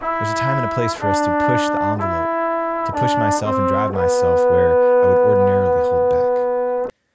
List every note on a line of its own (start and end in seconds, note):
0.01 0.99 E4
1.00 1.99 D4
1.99 2.93 E4
2.93 3.42 D4
3.44 3.93 C4
3.93 6.89 B3